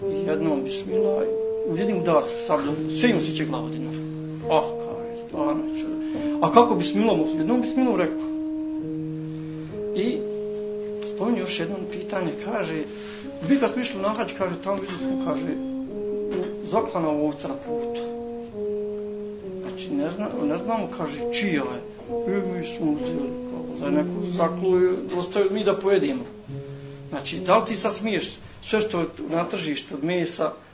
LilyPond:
\new Staff \with { instrumentName = "tuba" } { \time 4/4 \tempo 4 = 68 g4 a4 ais4 dis4~ | dis4 ais4 dis'4 d'4 | dis'2 dis4 gis4~ | gis2. cis'4~ |
cis'4 c'4 gis4 cis'4 | ais4 gis4 fis4 b4 | ais8 gis8 ais4 b4 f4 | fis4 gis4 cis4 fis4 | }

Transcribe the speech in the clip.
jednom bismila, u jednim udar, sad, sve im se će glavu dinu. Oh, ah, kaže, stvarno je čudo. A kako bismilom, jednom bismilom rekao. I spominje još jedno pitanje, kaže, vi kad smo išli na hađ, kaže, tamo vidio smo, kaže, zaklana ovca na putu. Znači, ne, zna, ne znamo, kaže, čija je. I mi smo uzeli, kao, za neku zakluju, ostavili mi da pojedimo. Znači, da li ti sad smiješ sve što je na tržištu od mesa,